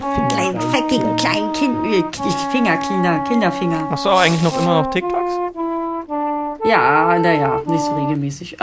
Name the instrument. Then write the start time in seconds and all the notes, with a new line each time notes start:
saxophone
0.00 C#4
0.54 D#4
2.13 C#4
4.47 C4
4.98 F4
5.51 E4
6.05 D4
6.59 A4
7.63 D4